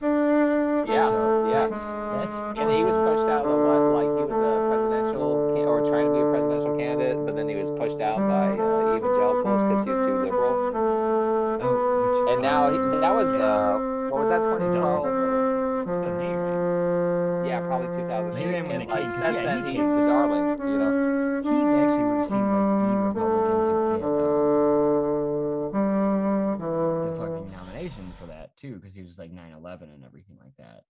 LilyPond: \new Staff \with { instrumentName = "bassoon" } { \time 4/4 \tempo 4 = 70 d'4 a4 gis4 a4 | d4 a4 d2~ | d4. g8 a8 b8 g8 c'8 | b8 a4 b4 c'4.~ |
c'8 a8 f8 c'4 f4.~ | f2 f'4 d'4 | cis'4 d'4 g4 a4 | d2 g4 e4 | }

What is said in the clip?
Yeah. So yeah. that's and he was pushed out of the what? Like he was a presidential can- or trying to be a presidential candidate, but then he was pushed out by uh, evangelicals because he was too liberal. Oh, which And oh, now he, that was, Yeah. uh, what was that, 2012 or? 2008, right? Yeah, probably 2008. He ran with and like 'cause, since yeah, then, he he's came- the darling, you know? He actually would have seemed like the Republican to get um the fucking nomination for that too, because he was like 9-11 and everything like that,